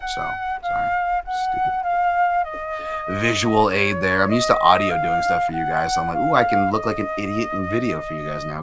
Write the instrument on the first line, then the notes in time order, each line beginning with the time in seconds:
flute
0.00 F#5
0.62 F5
1.24 F#5
1.83 F5
2.44 D#5
3.69 C#5
4.29 D#5
4.89 F5
5.51 F#5
6.12 F5
6.71 D#5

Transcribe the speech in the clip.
So sorry, stupid visual aid there. I'm used to audio doing stuff for you guys. So I'm like, ooh, I can look like an idiot in video for you guys now.